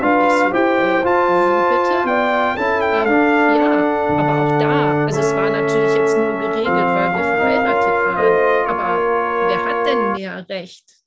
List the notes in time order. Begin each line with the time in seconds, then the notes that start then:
0.00 D4 F4 B4 F5
0.51 E4 G4 C5 G5
1.04 F4 A5
2.04 B3 D5 G5
2.55 C#4 E4 A4 A5
2.81 G5
3.05 D4 F5
3.58 F#5
4.09 D3
5.12 A3 C#4 E5
6.62 F3 C4 F5
7.14 A#3 C#4 A#4
7.38 C4 D#4
7.65 C#4 F4
8.15 A3 C5 D#5
8.66 A#3 A#4 C#5